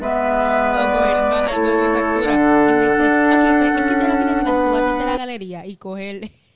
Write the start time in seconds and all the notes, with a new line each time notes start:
0.00 G#3 B3 B4 E5
0.75 D5
1.47 A3 E4 A4 C#5
2.22 D3 D4 F#5
2.97 D4
3.72 C#4
4.44 B3 B4